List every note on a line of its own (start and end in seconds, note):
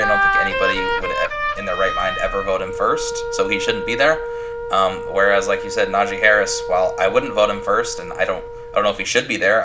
0.00 0.50 G4
0.50 0.75 C5
0.75 1.01 A#4
1.02 1.28 C5
1.29 1.55 D5
1.55 2.58 D#5
2.58 9.05 A#4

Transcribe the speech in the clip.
I don't think anybody would, eh, in their right mind, ever vote him first, so he shouldn't be there. Um, whereas, like you said, Najee Harris, while I wouldn't vote him first, and I don't I don't know if he should be there.